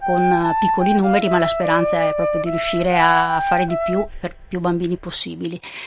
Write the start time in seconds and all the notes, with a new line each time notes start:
0.00 G5
0.42 A5
0.79 G5
1.02 F5
1.21 E5
1.62 D5
2.45 E5
2.88 F#5
3.27 G5
3.68 E5